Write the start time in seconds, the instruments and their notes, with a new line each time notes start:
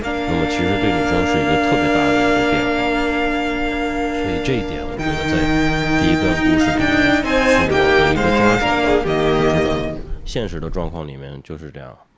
0.00 cello A#3, viola D4, violin A#4 F5
4.98 cello D#3, viola D#4, violin G5
6.31 cello D#4
6.59 violin F5
6.78 cello D4, violin G5
7.23 cello C4, violin C5 G#5
7.68 cello A#3, violin G4 G5
8.15 cello G#3, violin C5 F5
8.59 cello A#3, viola D4, violin A#4
8.85 violin G#4
9.03 cello D#3, viola A#3, violin G4 D#5